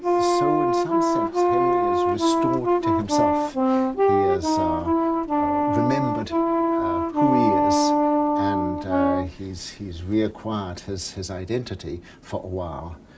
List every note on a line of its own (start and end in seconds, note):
0.00 0.86 F4
0.86 1.29 E4
1.30 2.16 F4
2.16 2.60 E4
2.61 2.80 F4
2.80 3.02 E4
3.06 3.50 D4
3.52 3.94 C4
3.94 4.38 G4
4.38 4.82 D#4
4.82 5.25 E4
5.25 6.24 D4
6.26 7.11 E4
7.11 8.85 D4
8.85 9.29 C#4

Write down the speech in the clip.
So, in some sense, Henry is restored to himself. He has uh, uh, remembered uh, who he is, and uh, he's, he's reacquired his, his identity for a while